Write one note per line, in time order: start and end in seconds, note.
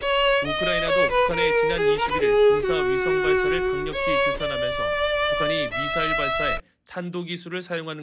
0.01 0.45 C#5
0.45 0.87 D#5
0.87 1.09 C#5
1.09 1.31 B4
1.31 1.75 A#4
1.76 1.97 G#4
1.97 2.08 A#4
2.09 2.20 B4
2.20 2.62 G#4
2.62 3.92 F#4
3.92 4.36 C#5
4.39 5.71 D5
5.71 6.58 E5